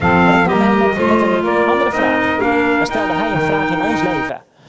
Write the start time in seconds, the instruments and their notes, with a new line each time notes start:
0.00 double bass F3, clarinet C4, saxophone A4, trumpet F5
0.46 double bass G3, clarinet G4, saxophone A#4, trumpet D#5
0.95 double bass A3, clarinet F4, saxophone C5
1.43 double bass A#3, saxophone A#4, trumpet D5
1.91 double bass C4, clarinet D#4, trumpet D#5
2.39 double bass A#3, clarinet D4, trumpet F5
2.89 double bass D#4, clarinet D#4, trumpet G5
3.34 double bass D#3
3.86 double bass D#4